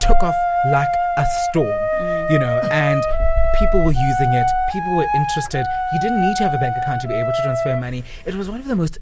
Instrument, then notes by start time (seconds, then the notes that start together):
flute
0.00 F5
1.54 D#5
3.11 E5
3.93 F#5
4.69 G#5
5.52 F#5
7.04 E5